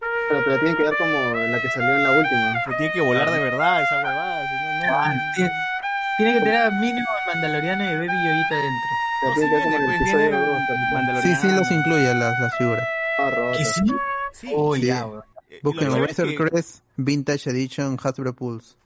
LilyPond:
\new Staff \with { instrumentName = "trumpet" } { \time 4/4 \tempo 4 = 134 ais'2 d''4 e''4 | f''4 g''8. f''16 dis''2 | f''4 g''2. | fis''4 g''2 fis''4~ |
fis''2 g''4 ais''4~ | ais''4 a''2 g''4~ | g''4. fis''2~ fis''8 | e''2. cis''4 | }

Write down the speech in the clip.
Pero te la tienen que dar como la que salió en la última. Pero tiene que volar de verdad esa huevada, si no, no. Ah, tiene, tiene que tener mínimo el mandaloriano y Baby Yoyita dentro. No, dar viene, como pues viene. Sí, sí los incluye las, las figuras. Ah. ¿Que sí? Sí, Oh, sí. ya, eh, Busquen que Crest Vintage Edition Hasbro Pulse.